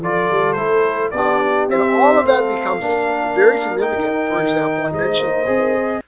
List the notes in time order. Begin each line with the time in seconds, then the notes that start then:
0.00 F3 F4 A4 D5
0.30 G3
0.53 A3 E4 C5
1.11 B3 D4 G4 D5
1.67 C4 E5
2.24 A3 A4 F5
2.80 A#3 D4 A#4
3.80 D#4 G5
3.95 D#4
4.35 D#3
4.93 G#3 C5 D#5
5.18 A#3
5.45 C4 G#4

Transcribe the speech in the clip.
Um, and all of that becomes very significant. For example, I mentioned the whole,